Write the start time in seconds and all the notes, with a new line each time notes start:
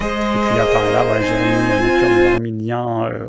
0.00 G#3 G#4 C5 D#5
0.60 A#3
1.19 C4 D#4 G#5
1.79 F4